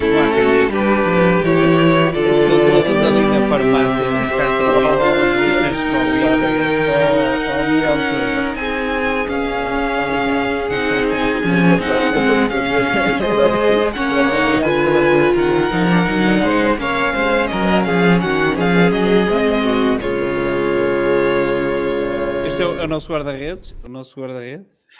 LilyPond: <<
  \new Staff \with { instrumentName = "violin" } { \time 4/4 \tempo 4 = 84 a'4 b'4 cis''4 d''4~ | d''4 e''2 f''4 | g''2 fis''2 | gis''4 f''2 fis''8 gis''8~ |
gis''8 fis''4 f''4 dis''4 fis''8~ | fis''8 gis''4 fis''2 f''8~ | f''8 dis''8 f''8 fis''8 f''8 dis''4. | cis''1 | }
  \new Staff \with { instrumentName = "violin" } { \time 4/4 e'8 fis'8 g'2 a'4 | g'2 c''4. ais'8~ | ais'1 | gis'1~ |
gis'2~ gis'8 c''4 cis''8~ | cis''8 b'4 ais'4. c''8 cis''8 | c''8 ais'8 gis'8 fis'8 gis'4. fis'8 | f'1 | }
  \new Staff \with { instrumentName = "viola" } { \time 4/4 cis'4 d'4 e'4 f'4 | b4 c'4 g'4 f'4 | dis'1~ | dis'4 cis'2 dis'4 |
cis'8 dis'8 c'8 cis'4 gis'4 cis'8 | dis'8 f'4. dis'16 d'16 dis'4 cis'8~ | cis'2. c'4 | gis1 | }
  \new Staff \with { instrumentName = "cello" } { \time 4/4 a4 g8 f8 e4 d4 | g4 c4 c'4 d'4 | dis'4 dis4 dis'4 cis'4 | c'4 cis'2 c'4 |
f8 c'8 gis8 cis'4 gis4 ais8~ | ais8 d4 dis8 f8 fis8 gis8 ais8 | gis8 fis8 f8 dis8 f8 fis8 gis4 | cis1 | }
>>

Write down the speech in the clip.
Não há canetas em Lisboa. Estão todas ali na farmácia Castro Mendes Oh, para fazer os testes de Covid. Oh, oh, Miguel Silva, eh, obrigado. No levantar, vou-me arrepender de ter esperado. Obrigado pela paciência. Como é óbvio, nós também queríamos já se calhar estar a descansar, que amanhã também vamos acordar cedo. Eh, Este é o, é o nosso guarda-redes. O nosso guarda-redes.